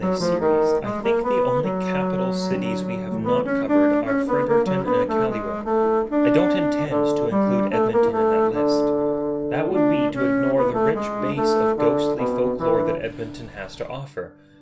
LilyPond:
\new Staff \with { instrumentName = "bassoon" } { \time 4/4 \tempo 4 = 148 fis8 f8 dis4 gis8 ais8 b4 | fis1 | b8 cis'8 d'4 cis'8 b8 ais8 fis8 | b8 a8 gis4 a4 d'4~ |
d'4 d4 g4 a8 ais8 | a4 d2. | d'4 cis'4 b8 a8 gis4 | a4 d4 b,4 e4 | }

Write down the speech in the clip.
this series, I think the only capital cities we have not covered are Fredericton and Iqaluit. I don't intend to include Edmonton in that list. That would be to ignore the rich base of ghostly folklore that Edmonton has to offer,